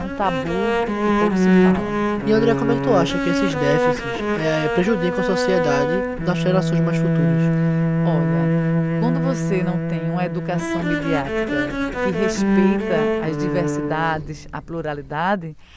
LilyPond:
\new Staff \with { instrumentName = "cello" } { \time 4/4 \tempo 4 = 136 cis'8 c'8 ais4 gis4 fis4 | gis4 cis2 cis'4 | b4 ais8 gis8 ais4 b4~ | b2 e2~ |
e1~ | e1 | e'8 d'8 cis'8 a8 d'8 cis'8 b8 a8 | g4 a4 d2 | }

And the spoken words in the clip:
um tabu que pouco se fala. E André, como é que tu acha que esses déficits é, prejudicam a sociedade nas gerações mais futuras? Olha, quando você não tem uma educação midiática que respeita as diversidades, a pluralidade,